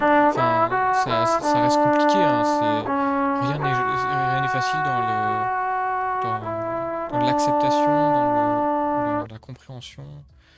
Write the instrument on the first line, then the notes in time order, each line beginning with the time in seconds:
trombone
0.00 D4
0.36 E4
0.70 F#4
1.09 E4
1.42 D4
2.86 C#4
3.62 F#4
6.41 E4
7.11 D4